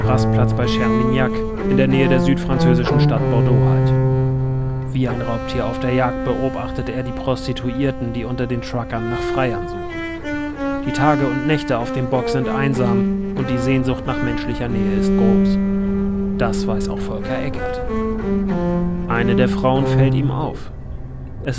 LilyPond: \new Staff \with { instrumentName = "double bass" } { \time 4/4 \tempo 4 = 94 a,4 a4. g8 f4 | e8 d8 c2. | c'1~ | c'2 f'4. e'8 |
d'8 cis'8 d'4. c'8 ais8 a8 | g4 c'4 d'4 g4~ | g2. c'8 b8 | a8 g8 f4 g4 c4 | }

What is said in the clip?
Rastplatz bei Chermignac in der Nähe der südfranzösischen Stadt Bordeaux halt. Wie ein Raubtier auf der Jagd beobachtet er die Prostituierten, die unter den Truckern nach Freiern suchen. Die Tage und Nächte auf dem Bock sind einsam und die Sehnsucht nach menschlicher Nähe ist groß. Das weiß auch Volker Eckert. Eine der Frauen fällt ihm auf. Es